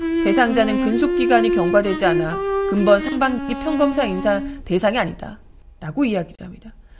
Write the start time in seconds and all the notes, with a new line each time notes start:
0.00 E4
0.45 C4
0.90 F4
1.83 D#4
2.02 F4
2.30 G4
2.78 F4
2.97 D#4
3.21 C#4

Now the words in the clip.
대상자는 근속기간이 경과되지 않아 근본 상반기 평검사 인사 대상이 아니다. 라고 이야기를 합니다.